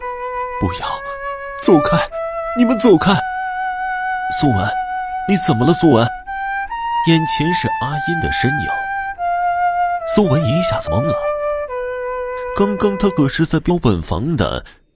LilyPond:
\new Staff \with { instrumentName = "flute" } { \time 4/4 \tempo 4 = 144 b'2 cis''2 | d''4 e''2 fis''4~ | fis''1~ | fis''2. g''4 |
ais''4 a''2 g''4~ | g''2 f''2 | e''8 d''8 e''4 d''2 | b'1 | }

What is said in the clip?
不要，走开！你们走开！苏文，你怎么了？苏文，眼前是阿英的身影。苏文一下子懵了。刚刚他可是在标本房的，